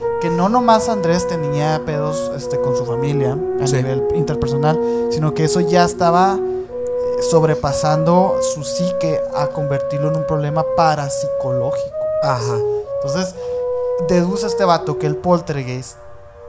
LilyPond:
\new Staff \with { instrumentName = "horn" } { \time 4/4 \tempo 4 = 126 ais'4 b'2. | cis''4 b'4 ais'8 gis'8 fis'4 | gis'4 ais'2 gis'4~ | gis'8 fis'4. b'2 |
cis''4 c''4 cis''4. c''8 | cis''2 c''4 cis''4~ | cis''4 dis''4 gis'4 cis''4 | b'2 ais'4 fis'4 | }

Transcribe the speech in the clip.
que no nomás Andrés tenía pedos este, con su familia a Sí. nivel interpersonal, sino que eso ya estaba eh, sobrepasando su psique a convertirlo en un problema parapsicológico. Ajá. Entonces, deduce este vato que el poltergeist,